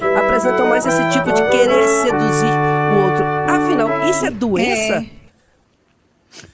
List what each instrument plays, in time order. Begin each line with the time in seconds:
0.00 tuba G3, trombone E4, horn B4, trumpet E5
0.41 tuba F#3, horn A4, trumpet F#5
0.62 trombone D#4
0.82 tuba E3, trombone E4, horn B4, trumpet G5
1.07 horn C#5
1.25 tuba F#3, trombone A3, horn D5, trumpet F#5
1.45 tuba G3, trombone B3
1.66 tuba A3, trombone C#4, horn A4, trumpet E5
2.07 tuba D3, trombone F#4, trumpet D5
3.44 tuba D4
3.85 tuba C#4, trombone E4, trumpet E5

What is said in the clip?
apresentam mais esse tipo de querer seduzir o outro. Afinal, isso é doença?